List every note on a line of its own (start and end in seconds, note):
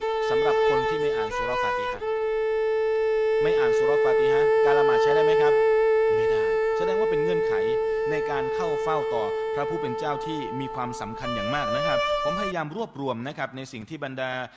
0.01 1.29 A4
1.29 1.95 B4
1.99 11.22 A4
11.22 12.52 D5